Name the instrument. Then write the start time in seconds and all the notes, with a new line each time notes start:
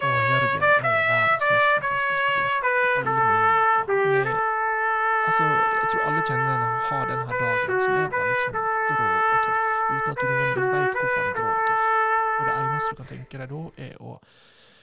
trumpet
0.00 C#5
0.60 D5
0.82 E5
1.39 D5
1.81 C#5
2.62 B4
3.05 A4
3.88 G4
4.25 A4
7.30 B4
7.68 F#4
8.11 B4
8.53 A4
10.16 B4
10.56 F#4
10.94 B4
11.35 A4